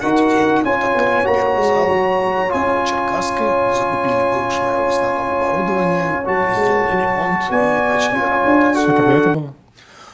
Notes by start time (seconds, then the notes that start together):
0.00 D#4 F#4 A#4 F#5
0.63 C#4 F4 C#5 G#5
0.94 B3
1.24 A#3 F#4 A#5
1.56 G#3
1.88 F#3
2.48 C#4 F4 G#5
6.25 F#3 F#4 A5
6.54 G#3
6.90 F#3
7.49 B3 D5 G#5
8.11 C#4 F4 C#5
8.44 D4
8.73 F#4 A4 F#5